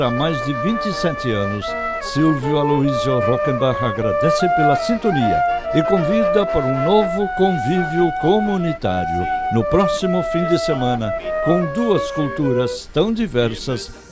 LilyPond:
\new Staff \with { instrumentName = "flute" } { \time 4/4 \tempo 4 = 150 d''1 | e''4 cis''4 a'4 d''4~ | d''4 cis''4 d''4 f''4 | e''8 f''16 g''16 f''4 e''4 d''4 |
e''2 fis''2~ | fis''4. e''8 fis''2 | d''4 e''2 fis''8 e''8 | dis''4 cis''2 b'4 | }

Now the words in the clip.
há mais de 27 anos, Silvio Aloysio Rockenbach agradece pela sintonia e convida para um novo convívio comunitário no próximo fim de semana, com duas culturas tão diversas,